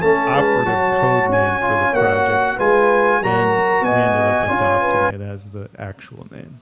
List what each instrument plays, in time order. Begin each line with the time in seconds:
0.00 tuba A3, trombone C#4, horn A4, trumpet A5
0.34 tuba G#3, horn B4
0.63 tuba F#3, trombone F#4, horn C#5
1.28 tuba C#4, trumpet G#5
1.61 trombone F4
1.92 tuba A#3, trombone F#4, trumpet F#5
2.56 tuba G#3, trombone F4, horn B4, trumpet G#5
3.21 tuba F#3, trombone F#4, horn A#4, trumpet A#5
3.81 tuba B3, horn D#5, trumpet G#5
4.48 tuba C#4, trombone F4, horn C#5
4.80 horn B4